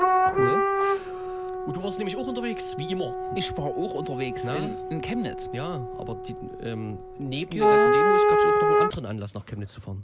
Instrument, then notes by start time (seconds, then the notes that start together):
trombone
0.00 F#4
0.33 G4
0.99 F#4
7.60 G#4